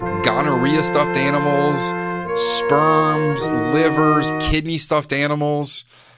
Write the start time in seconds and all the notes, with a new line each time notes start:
0.00 F3 F4 A4 C5
2.24 A#3 A#4 C#5
3.39 D#3 F#4 D#5